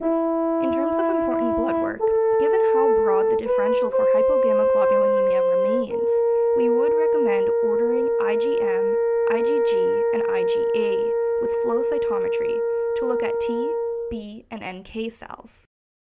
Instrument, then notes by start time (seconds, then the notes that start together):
horn
0.00 E4
1.99 A4
3.44 B4
3.92 C5
5.89 A#4